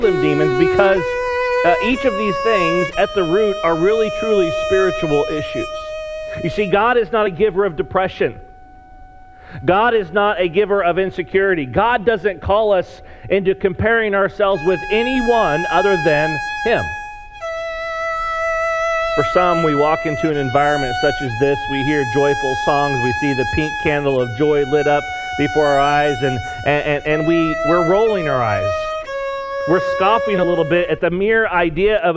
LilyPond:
\new Staff \with { instrumentName = "violin" } { \time 4/4 \tempo 4 = 62 fis'4 b'4 cis''4 dis''4~ | dis''2. fis''4~ | fis''1~ | fis''2. gis''4~ |
gis''2 e''2~ | e''4 fis''4 gis''2~ | gis''4 fis''2. | e''4 dis''4 cis''2 | }